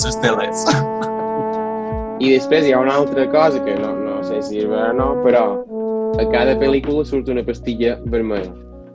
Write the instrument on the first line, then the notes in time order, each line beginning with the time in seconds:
horn
0.00 A3
2.27 C#4
4.56 B3
5.66 A3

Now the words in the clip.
les teles. I després hi ha una altra cosa que no, no sé si és vera o no, però a cada pel·lícula surt una pastilla vermella.